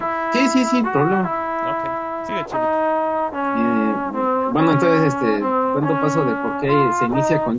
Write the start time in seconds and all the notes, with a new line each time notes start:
0.00 E4
0.84 F#4
1.24 E4
2.52 D#4
3.32 C#4
4.13 C4
4.57 C#4
5.40 C4
5.83 C#4
6.67 F4
7.12 D#4